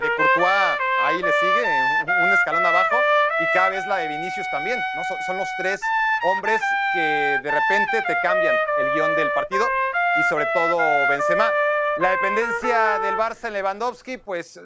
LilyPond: \new Staff \with { instrumentName = "trumpet" } { \time 4/4 \tempo 4 = 145 ais'8 c''8 d''4 c''4 d''4 | a''4 f''4 e''4 d''4 | e''4 fis''2.~ | fis''2 a''4 ais''8 a''8 |
g''2 a''4 g''8 f''8 | dis''4 d''2 c''4 | f''4 e''4 f''4 d''4~ | d''4 c''4 ais'8 a'4. | }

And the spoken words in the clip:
de Courtois ahí le sigue, un, un escalón abajo. Y cada vez la de Vinicius también. ¿no? Son, son los tres hombres que de repente te cambian el guion del partido. Y sobre todo Benzema. La dependencia del Barça en Lewandowski, pues